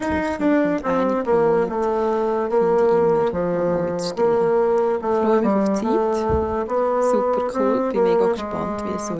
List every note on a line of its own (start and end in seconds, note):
0.00 0.39 D#4
0.39 0.81 D4
0.83 1.24 C4
1.25 1.66 A#3
1.69 2.49 A3
2.49 3.31 A#3
3.31 4.15 F3
4.16 4.99 A#3
5.01 5.42 A3
5.42 5.83 G3
5.83 6.66 A3
6.67 7.50 B3
7.53 7.94 C4
7.94 8.35 A#3
8.36 9.17 G#3